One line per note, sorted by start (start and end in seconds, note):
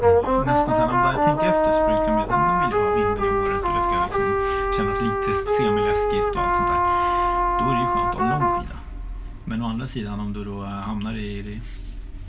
0.00 0.23 A#3
0.25 0.45 C4
0.45 0.67 D4
0.67 0.90 D#4
0.90 1.13 F4
1.16 1.36 D4
1.36 2.27 D#4
2.29 2.71 F4
2.71 3.17 G#4
3.18 3.63 G4
3.63 4.08 F4
4.11 5.45 G4
5.45 6.35 G#4
6.35 8.17 F4
8.18 8.40 F#4
8.40 8.63 F4